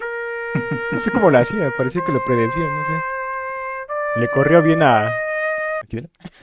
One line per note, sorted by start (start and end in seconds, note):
0.00 1.94 A#4
1.96 3.88 C5
3.88 4.85 D5
4.85 5.82 D#5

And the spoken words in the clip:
No sé cómo lo hacía, parecía que lo predecía, no sé. Le corrió bien a... ¿A quién